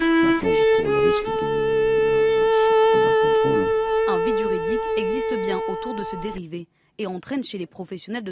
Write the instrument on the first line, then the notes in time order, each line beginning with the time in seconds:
violin
0.00 E4
0.43 A4
0.85 G#4
1.24 A4